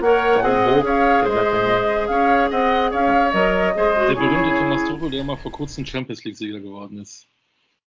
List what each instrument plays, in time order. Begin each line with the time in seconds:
0.00 bassoon A#3, clarinet A#4, oboe C#5, flute F#5
0.42 bassoon C4, clarinet G#4, oboe D#5
0.82 bassoon C#4, oboe C#5, flute F5
1.24 bassoon G#3, oboe C5, flute D#5
2.07 bassoon C#4, oboe C#5, flute F5
2.50 bassoon C4, oboe D#5, flute F#5
2.90 bassoon C#4, oboe C#5, flute F5
3.31 bassoon F#3, clarinet A#4, flute D#5
3.74 bassoon G#3, clarinet G#4, oboe C5
3.96 clarinet F#4
4.12 bassoon C#3, clarinet E4, oboe G#4, flute C#5